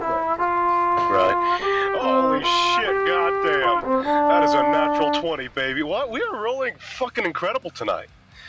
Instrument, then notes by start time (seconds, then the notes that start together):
trombone
0.00 E4
0.38 F4
1.61 G4
2.01 C4
2.42 F4
2.86 G4
3.63 F4
3.84 C4
4.03 D4